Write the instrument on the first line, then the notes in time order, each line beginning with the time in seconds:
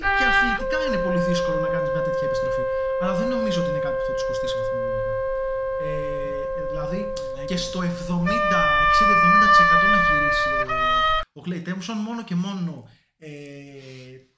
oboe
0.02 G4
0.59 C5
8.25 D5
10.68 D#5